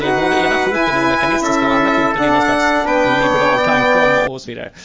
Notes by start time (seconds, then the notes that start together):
0.00 D#4 F#4 B4 F#5
0.70 E4 G#5
1.41 C#4 A4 E5
2.16 D4 F#5
2.85 B3 B4 G5
3.21 C#5
3.57 B3 D5